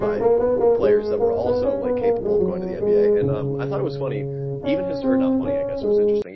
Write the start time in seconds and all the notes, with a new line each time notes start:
0.00 G#3
0.20 A#3
0.39 B3
0.59 A#3
0.82 G#3
1.19 A#3
1.44 B3
1.63 C#4
1.82 B3
2.01 A#3
2.23 G#3
2.38 F#3
2.80 G#3
3.21 C#3
4.63 C#4
5.02 C4
5.44 C#4
5.82 G#3